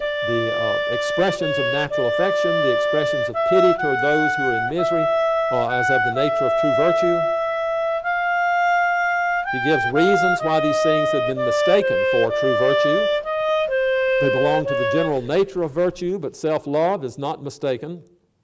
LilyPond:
\new Staff \with { instrumentName = "clarinet" } { \time 4/4 \tempo 4 = 127 d''2. cis''4 | d''2. e''4 | fis''2 e''2 | fis''4 e''2.~ |
e''4 f''2. | g''4 f''4 dis''2 | d''4 c''4 d''2 | dis''4 c''2 cis''4 | }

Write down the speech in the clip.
the uh, expressions of natural affection, the expressions of pity toward those who are in misery, uh, as of the nature of true virtue. He gives reasons why these things have been mistaken for true virtue. They belong to the general nature of virtue, but self love is not mistaken